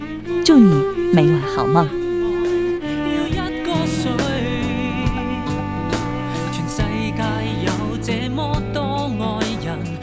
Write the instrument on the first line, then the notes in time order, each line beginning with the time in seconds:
viola
0.00 D#4
0.25 F4
0.48 G4
0.94 F4
1.41 G4
1.89 F4
2.80 D4
3.29 D#4
4.27 D4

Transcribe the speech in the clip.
祝你每晚好梦。全世界有这么多爱人，